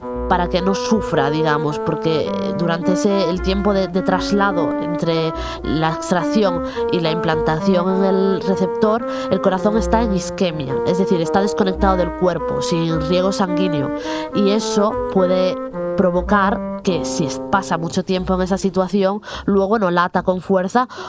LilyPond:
\new Staff \with { instrumentName = "bassoon" } { \time 4/4 \tempo 4 = 107 b,4 b4 ais4 a4 | g4 d'8 e'8 f'4 cis'4 | d'4 e'4 f'8 e'8 d'8 c'8 | ais8 a8 ais8 g8 a4 ais4 |
c'4 f2 ais4 | dis4 dis'4 b4 c'4 | d'4 dis'8 c'8 a8 b8 c'4 | f4 g4 c2 | }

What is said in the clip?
para que no sufra, digamos, porque durante ese el tiempo de, de, traslado entre la extracción y la implantación en el receptor, el corazón está en isquemia, es decir, está desconectado del cuerpo, sin riego sanguíneo, y eso puede provocar que si pasa mucho tiempo en esa situación, luego no lata con fuerza